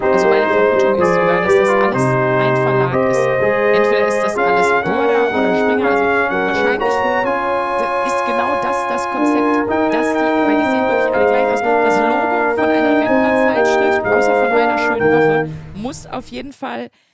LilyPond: <<
  \new Staff \with { instrumentName = "trumpet" } { \time 4/4 \tempo 4 = 124 c''2 d''2 | c''2 dis''2~ | dis''4 f''4 fis''2 | f''4 fis''4 ais''4 gis''4~ |
gis''1 | g''8 gis''8 g''2 f''4~ | f''2 g''4 gis''4 | g''4 f''2 g''4 | }
  \new Staff \with { instrumentName = "horn" } { \time 4/4 g'4 c''2 b'4 | g'2 c''2~ | c''4 gis'4 ais'4 gis'4~ | gis'4 ais'8 b'8 cis''2~ |
cis''2. ais'4~ | ais'2 c''2 | ais'2. c''4 | g'4 c''4 ais'2 | }
  \new Staff \with { instrumentName = "trombone" } { \time 4/4 dis'2 gis'4 g'8 f'8 | dis'2 g'4 gis'4~ | gis'4 f'4 cis'4 dis'4 | cis'2 fis'4 f'4~ |
f'1 | dis'1 | d'2 dis'2~ | dis'2 d'4 ais4 | }
  \new Staff \with { instrumentName = "tuba" } { \time 4/4 c'8 ais8 gis8 g8 f4 g4 | c2 c'8 ais8 gis4~ | gis4 cis'4 ais4 c'4 | cis'4 fis8 gis8 ais8 b8 cis'4~ |
cis'2. d'4 | dis'4. d'8 c'8 ais8 gis4 | ais2 dis'8 d'8 c'4 | ais4 gis4 ais4 dis4 | }
>>